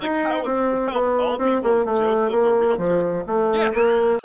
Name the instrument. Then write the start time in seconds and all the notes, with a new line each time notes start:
bassoon
0.01 D#4
0.44 C4
0.92 B3
1.38 C4
1.63 A#3
1.85 A3
2.31 A#3
2.77 F3
3.26 A3
3.73 A#3